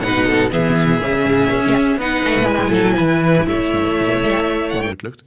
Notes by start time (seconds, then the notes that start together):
0.00 B2 D#4 B4 F#5
0.26 A4
0.50 E3 B3 G#4 E5
1.00 C#3 C#4
1.50 C#4
1.97 B3 D#4 B4 F#5
2.23 A3
2.43 G#3 E4 G#5
2.69 F#3 A4
2.97 E3 B4
3.47 A3 C#5 E5
4.69 F#5
4.81 G5